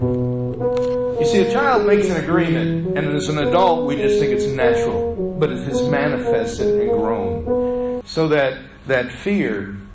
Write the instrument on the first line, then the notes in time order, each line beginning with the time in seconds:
tuba
0.00 B2
0.59 B3
1.15 A#3
1.74 G#3
2.00 F#3
2.28 E3
2.83 F#3
3.42 B3
3.96 G#3
4.59 A#3
5.16 F#3
5.70 B3
6.24 A#3
6.59 G#3
6.86 A#3
7.46 B3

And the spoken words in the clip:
You see, a child makes an agreement, and as an adult, we just think it's natural, but it has manifested and grown. So that that fear